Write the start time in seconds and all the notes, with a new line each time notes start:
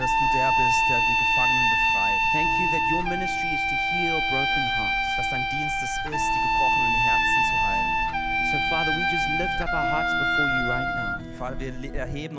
0.00 A5
3.04 G5
6.12 A5
8.13 G5
9.65 F5